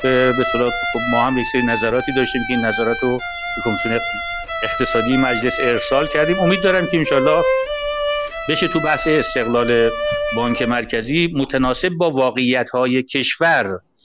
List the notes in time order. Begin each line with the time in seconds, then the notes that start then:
0.00 E5
0.66 F5
0.95 E5
1.27 A5
1.94 G5
3.18 F5
4.47 E5
5.11 F5
5.45 E5
5.73 D5
7.03 C5
7.66 D5
8.30 E5
9.55 D5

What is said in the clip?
به صورت خب ما هم یک سری نظراتی داشتیم که این نظرات رو به کمیسیون اقتصادی مجلس ارسال کردیم. امید دارم که انشالله بشه تو بحث استقلال بانک مرکزی متناسب با واقعیت های کشور